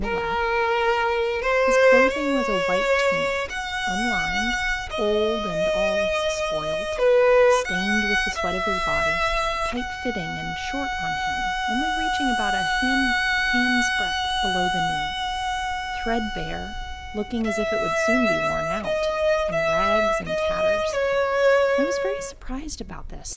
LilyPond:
\new Staff \with { instrumentName = "violin" } { \time 4/4 \tempo 4 = 86 ais'2 c''4 cis''4~ | cis''4 fis''2 dis''4~ | dis''2 b'4 fis''4 | e''2 fis''2~ |
fis''1~ | fis''1~ | fis''4 e''2 dis''4 | e''4 dis''4 cis''2 | }